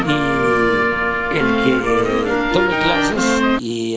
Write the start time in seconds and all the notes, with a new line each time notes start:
0.00 A#3 F4
0.07 D5
1.37 A3 C4 F5
1.81 A#3 D5
2.03 C4 D#5
2.24 D4 A#4 F5
2.50 F4
2.70 D#4 G5
2.92 D4
3.13 A3 C4 C5 F5
3.42 D#5